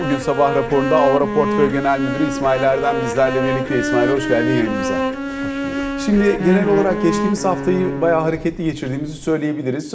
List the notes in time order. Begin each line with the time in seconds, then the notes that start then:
0.00 C4
0.21 A#3
0.72 C4
1.21 G#3
1.70 C#4
2.45 C4
2.68 A#3
3.16 C4
3.68 D4
4.16 D#4
4.65 C4
5.13 C#4
6.15 A#3
6.39 F#3
6.63 D#3
6.87 G#3
7.36 C#3